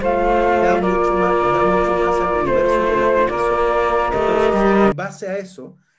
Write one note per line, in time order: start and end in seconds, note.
0.00 0.83 A3
0.00 4.14 F4
0.00 0.80 C5
0.00 0.82 F5
0.80 2.45 A#3
0.80 2.44 A#4
0.80 2.46 D5
2.45 3.27 A3
2.45 3.28 C5
2.45 3.29 C5
3.28 4.12 A#3
3.28 4.92 A#4
3.28 4.10 D5
4.11 4.53 A3
4.11 4.92 G4
4.11 4.92 D#5
4.53 4.92 G3